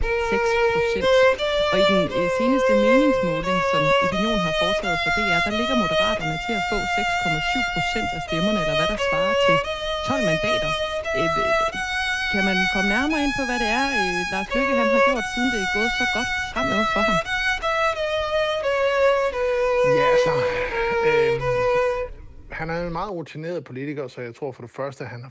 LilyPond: \new Staff \with { instrumentName = "violin" } { \time 4/4 \tempo 4 = 87 ais'4. c''8 d''4 c''4~ | c''4 cis''4 dis''4 f''4 | dis''4 f''2. | dis''4 cis''4 dis''2 |
e''4 fis''2 gis''4~ | gis''4 cis''4 fis''2 | e''4 fis''8 e''8 dis''4 cis''4 | b'2 ais'4 b'4 | }